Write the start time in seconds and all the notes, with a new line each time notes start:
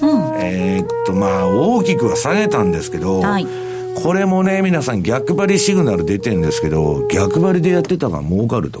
0.00 D#4
0.58 G#4
0.85 A#4
1.13 B4
1.70 A#4
2.24 G#4
2.78 F#4
5.03 G#4
6.18 A#4
6.73 G#4
7.58 G4